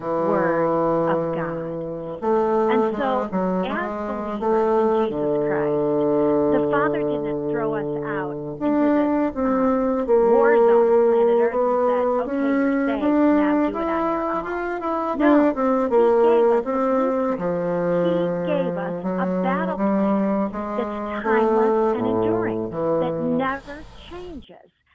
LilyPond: \new Staff \with { instrumentName = "bassoon" } { \time 4/4 \tempo 4 = 82 e2. a4 | gis8 fis8 gis4 a4 d4~ | d2.~ d8. d'16~ | d'8. c'4 ais2 b16~ |
b8. cis'4 d'4 e'4 f'16~ | f'16 e'8 d'8 c'8 ais4 c'4 f16~ | f2 fis4 g4 | gis4 a4 a,4 e4 | }